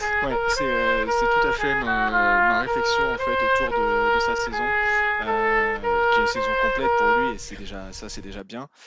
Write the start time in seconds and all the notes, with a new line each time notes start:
0.00 G#4
0.30 A#4
0.56 C5
1.06 A#4
1.58 G#4
1.85 F#4
2.11 F4
2.66 A#4
3.18 C5
3.70 A#4
4.51 G#4
5.26 A4
5.83 A#4
6.34 C5
6.81 A#4